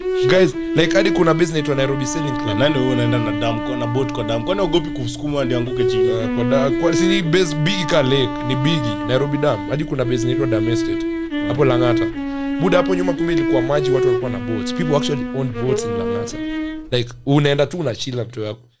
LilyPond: \new Staff \with { instrumentName = "viola" } { \time 4/4 \tempo 4 = 114 fis'4 e'2 d'4~ | d'1~ | d'2~ d'16 e'8 fis'4 b16~ | b8. e'4 d'2~ d'16~ |
d'2. e'4~ | e'4. d'8 e'4 cis'4~ | cis'4 e'4 fis'4 b4~ | b4. ais16 gis16 ais4 dis'4 | }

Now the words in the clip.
guys like hadi kuna business naitwa nairobi sailing club. Nani huyu unaenda na dam kwa- na boat kwa dam? Kwani ogopi kusukuma ndio anguke chini? Uh, kwa da, kwa, si ni base big ka lake ni bigi nairobi dam. Hadi kuna base naitwa dam estate. Hapo langata. Buda hapo nyuma kumbe ilikuwa maji watu walikuwa na boats. People actually owned boats in langata. Like unaenda tu unachila mtu wako.